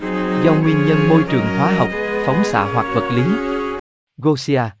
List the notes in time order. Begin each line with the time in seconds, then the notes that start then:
0.00 F#3 C4 D#4 G#4
0.61 F3 C#4 G#4 C#5
1.26 F#3 A#4 D#5
1.90 G#3 B3 G#4
2.51 A#3 C#4 C#5
2.87 F#4
3.16 C#4 G#4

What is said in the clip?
Do nguyên nhân môi trường hóa học, phóng xạ hoặc vật lý. Gosia,